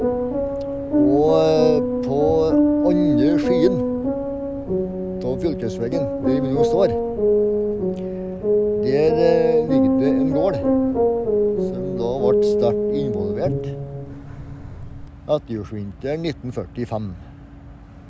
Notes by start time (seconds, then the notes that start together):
0.00 B3
0.30 C#4
0.91 D4
1.26 C#4
1.56 B3
2.17 C#4
2.49 D4
3.43 B3
4.03 C#4
4.68 F#3
5.91 C#4
6.23 C4
6.55 A#3
7.16 G#3
7.79 F#3
8.41 G#3
9.07 A#3
9.68 C4
10.30 C#4
10.62 C4
10.95 A#3
11.25 G#3
11.55 F#3
12.17 G#3
13.45 C#3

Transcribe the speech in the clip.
Og eh, på andre skien av fylkesveien, der vi nå står, der ligger det en gård som da ble sterkt involvert etterjordsvinteren 1945.